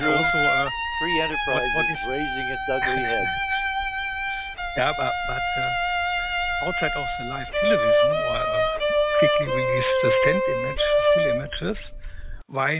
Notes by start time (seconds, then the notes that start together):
0.00 F5
0.65 A#5
1.31 G#5
1.94 G5
4.57 F5
7.52 D5
8.12 D#5
8.79 D5
9.46 C5
10.76 D5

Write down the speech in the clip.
But also, uh, free enterprise what is is- raising its ugly head. yeah, but, but uh, outside of the live television or uh, quickly released the stand image, still images, why